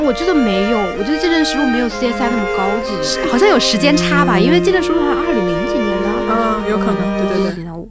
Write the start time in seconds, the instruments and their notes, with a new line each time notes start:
0.00 cello A#3, viola A#4, violin D5 F5
0.95 cello D#4, violin D#5 G5
1.88 cello G#3, viola G#4, violin C5 F5
2.39 cello A#3
2.82 cello C4, viola G4, violin D#5
3.75 cello F3, viola F4
4.70 cello A#3, violin A#4 D5
5.64 cello G#3
6.58 cello G3, viola G4, violin D#5